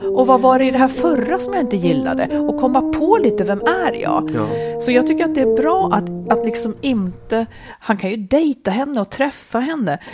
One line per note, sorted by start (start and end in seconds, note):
0.00 0.44 G3
0.47 0.92 C4
0.95 1.82 B3
1.82 2.26 C4
2.29 2.71 D4
2.71 3.12 D#4
3.12 3.57 G#3
3.61 4.02 A#3
4.02 4.46 D#3
4.48 4.91 A#3
4.91 5.36 D#4
5.40 5.79 A3
5.79 6.23 F3
6.26 6.71 A#3